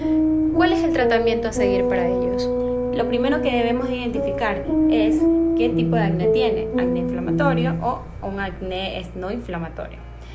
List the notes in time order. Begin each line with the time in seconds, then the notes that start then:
0.00 D#4
0.53 E4
0.99 A#3
1.55 B3
4.13 C#4
4.67 D#4
5.18 E4
5.70 E3
6.21 A3
6.72 B3
7.24 E3